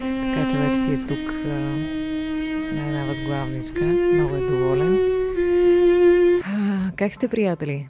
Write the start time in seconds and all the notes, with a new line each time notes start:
0.00 C4
1.08 D#4
3.75 F4
4.30 F#4
5.35 F4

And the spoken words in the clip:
Така че вече си е тук а, на една възглавничка. Много е доволен. А, как сте, приятели?